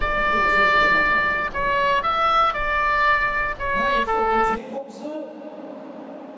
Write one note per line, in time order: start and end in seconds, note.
0.00 1.50 D5
1.53 2.02 C#5
2.02 2.53 E5
2.53 3.55 D5
3.58 4.06 C#5
4.06 4.57 A4